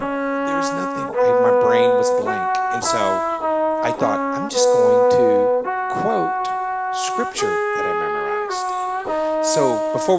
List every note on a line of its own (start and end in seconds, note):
0.00 1.13 C#4
1.14 2.25 B3
2.25 2.82 F#4
2.84 3.41 E4
3.41 3.97 D#4
3.98 4.52 C#4
4.52 5.64 B3
5.64 7.34 F#4
7.37 8.49 G#4
8.49 9.06 F#4
9.07 10.15 D#4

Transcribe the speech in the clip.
there was nothing. I, my brain was blank, and so I thought I'm just going to quote scripture that I memorized. So before